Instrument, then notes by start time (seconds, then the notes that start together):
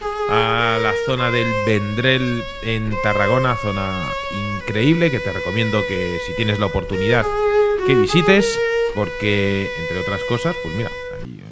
viola
0.01 G#4
0.58 A#4
1.17 C5
1.72 C#5
2.91 C5
3.47 C#5
4.60 B4
6.92 A#4
7.20 G#4
7.79 F#4
8.08 G#4
8.37 A#4
8.92 B4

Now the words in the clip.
a la zona del Vendrell en Tarragona, zona increíble que te recomiendo que si tienes la oportunidad que visites, porque entre otras cosas, pues mira, ahí